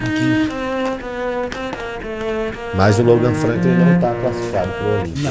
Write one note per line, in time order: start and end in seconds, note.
0.00 0.48 D#4
0.48 0.99 C4
1.00 1.51 B3
1.53 1.74 C4
1.74 1.99 A#3
2.03 2.53 A3
2.53 3.03 A#3
3.03 3.54 D#3
3.54 4.03 F3
4.03 4.53 A#2
4.59 5.06 A#3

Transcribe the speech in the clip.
em quinto. Mas o Logan Franklin não está classificado para o Olímpia.